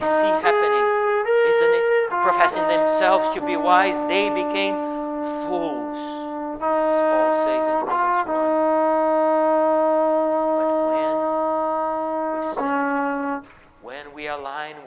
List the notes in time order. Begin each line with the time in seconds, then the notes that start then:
0.00 D#4
0.42 G#4
1.25 A#4
2.11 F4
2.53 D#4
3.37 D4
6.60 D#4
7.90 F4
8.27 D#4
12.58 C#4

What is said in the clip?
see happening, isn't it? Professing themselves to be wise, they became fools, as Paul says in Romans 1. But when we sin, when we align